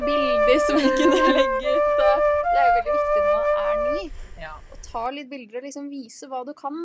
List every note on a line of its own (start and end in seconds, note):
0.00 0.81 D5
0.82 1.63 C5
1.63 2.43 D5
2.43 2.83 F5
2.84 4.05 D5